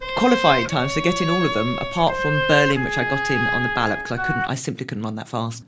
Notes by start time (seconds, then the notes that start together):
0.01 C5
0.68 C#5
2.07 C5
2.75 G#4
4.16 F#4